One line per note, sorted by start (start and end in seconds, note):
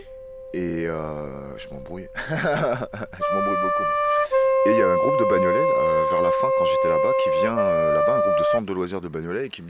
0.00 3.19 C5
3.19 4.26 D5
4.30 7.51 C5
7.53 8.59 D5